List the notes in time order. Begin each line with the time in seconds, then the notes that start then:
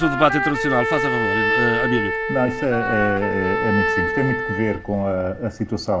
0.00 F4
0.27 G4
0.52 A4
2.69 F#4
3.20 A4